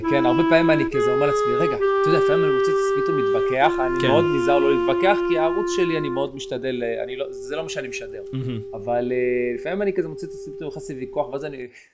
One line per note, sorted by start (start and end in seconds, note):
0.00 0.90 E4
0.90 1.78 G#4
1.78 3.57 G4
3.61 6.28 F4
6.28 11.62 G4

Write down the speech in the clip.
כן? הרבה פעמים אני כזה אומר לעצמי, רגע, אתה יודע, לפעמים אני מוצא את עצמי פתאום מתווכח, אני כן. מאוד נזהר לא להתווכח, כי הערוץ שלי אני מאוד משתדל, אה, אני לא, זה לא מה שאני משדר. מהמם. אבל אה, לפעמים אני כזה מוצא את עצמי פתאום נכנס לוויכוח, ואז אני